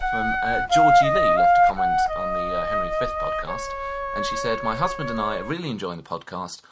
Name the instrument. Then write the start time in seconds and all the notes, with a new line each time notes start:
flute
0.00 F#5
0.69 F5
1.02 D#5
1.36 F5
1.76 F#5
2.07 D#5
3.45 C#5